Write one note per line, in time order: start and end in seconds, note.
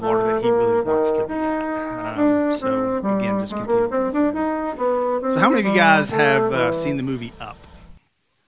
0.00 0.41 A3
0.41 0.84 A#3
0.84 1.27 D#3
1.27 2.14 D#4
2.15 2.59 D4
2.60 3.02 C4
3.02 3.45 G3
3.50 3.66 G#3
3.66 3.88 A#3
3.90 4.12 C4
4.12 4.33 D4
4.33 4.76 D#4
4.77 5.21 B3
5.21 5.62 C4
5.62 6.05 G3
6.10 6.52 A3
6.52 6.95 E3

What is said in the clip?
water that he really wants to be at. Um, so, again, just continue to pray for them. So, how many of you guys have uh, seen the movie Up?